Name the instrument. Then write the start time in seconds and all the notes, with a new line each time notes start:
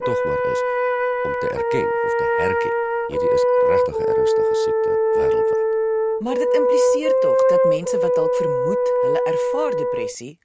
horn
0.00 B4
1.55 A#4
3.12 B4
3.92 A4
6.26 B4
7.01 C5
7.82 B4